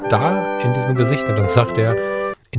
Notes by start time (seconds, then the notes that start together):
0.00 G3 D4 B4 G5
0.94 C4 G4 C5 E5
1.40 A3 C4 F5
1.65 F3 A4 E5
1.87 G3 G4 B4 D5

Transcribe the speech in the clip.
da in diesem Gesicht. Und dann sagt er, in